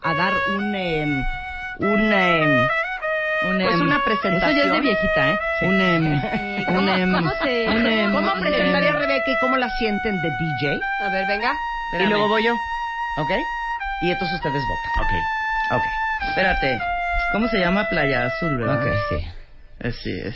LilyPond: \new Staff \with { instrumentName = "trumpet" } { \time 4/4 \tempo 4 = 100 cis''4 fis''2 e''4 | dis''8 e''16 fis''16 dis''4 cis''4 e''4 | dis''4 e''4 fis''2 | e''2 d''4 e''4 |
fis''2 g''4 ais''4~ | ais''2. g''4 | ais''4 a''2 g''4 | f''4 e''2 d''4 | }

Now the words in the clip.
a dar un... eh, un eh, Un, Pues em, una presentación. Eso ya es de viejita, ¿eh? Sí. Un, em, Eh, un, ¿cómo- em, cómo se- un, ¿Cómo presentaría a Rebeca y cómo la sienten de DJ? A ver, venga. Y luego voy yo. ¿Ok? Y entonces ustedes votan. Ok. Ok. Espérate, ¿cómo se llama Playa Azul, verdad? Ok, sí. Eh, sí, eh,